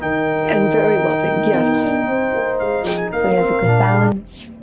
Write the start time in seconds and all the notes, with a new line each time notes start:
0.00 D#3 D#4 A#4 G5
1.56 D#4
1.83 D4
2.06 C4 C5
2.34 A#3
2.59 G#3 F5
2.82 F3 G#4 G5
2.97 G#5
3.12 A#3 A#4 F5
3.38 C4
3.62 A#2 D4
3.89 G#4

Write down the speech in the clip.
And very loving, yes. loving? So he has a good balance?